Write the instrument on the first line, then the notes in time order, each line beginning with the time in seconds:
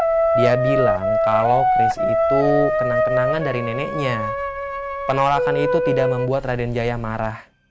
flute
0.00 E5
0.48 D#5
0.99 E5
1.44 F#5
1.97 E5
2.41 D#5
3.39 C#5
5.34 B4